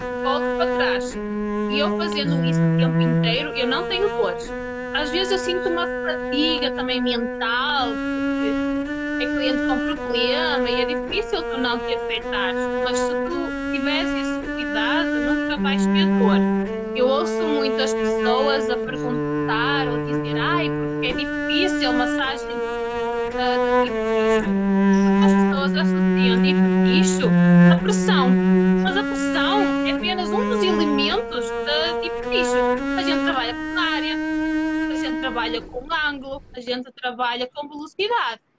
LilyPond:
\new Staff \with { instrumentName = "cello" } { \time 4/4 \tempo 4 = 54 b4 gis4 e4 ais4 | b2. cis'4 | d'4 b4 ais4 b4 | cis'4 d'4 g4 a4~ |
a4 d2 d'4 | ais4 b8 a8 g4 fis4~ | fis8 f8 fis4 cis'4 gis4 | ais4 b8 cis'8 dis'2 | }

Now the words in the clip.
volto para trás. E eu fazendo isso o tempo inteiro, eu não tenho dores às vezes eu sinto uma fadiga também mental, porque é cliente com problema e é difícil tu não te afetar. Mas se tu tiveres esse cuidado, nunca vais ter dor. Eu ouço muitas pessoas a perguntar ou dizer, ai, porque é difícil massagem uh, de tipo tissue. Porque as pessoas associam tipo tissue à pressão. Mas a pressão é apenas um dos elementos de tipo. A gente trabalha com área, a gente trabalha com ângulo, a gente trabalha com velocidade.